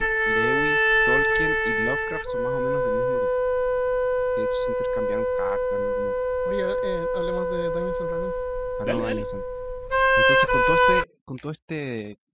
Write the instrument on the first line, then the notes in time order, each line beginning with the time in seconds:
oboe
0.00 A4
2.24 B4
9.90 C5
10.47 B4